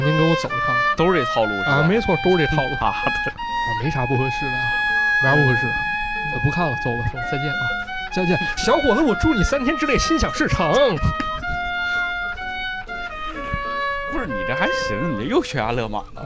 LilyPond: \new Staff \with { instrumentName = "oboe" } { \time 4/4 \tempo 4 = 126 c''4 d''4 dis''4 f''4 | g''2 gis''4 ais''4 | gis''1~ | gis''2. f''4~ |
f''8 fis''8 gis''4 fis''4 f''4 | dis''2 cis''4 dis''4 | f''2 fis''4 f''8 dis''8 | cis''2 c''2 | }